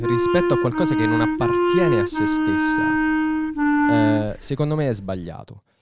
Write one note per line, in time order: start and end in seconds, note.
0.00 0.69 F4
0.69 1.37 D#4
1.37 2.08 F4
2.11 3.53 D#4
3.53 4.24 D4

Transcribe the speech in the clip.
rispetto a qualcosa che non appartiene a se stessa, eh, secondo me è sbagliato.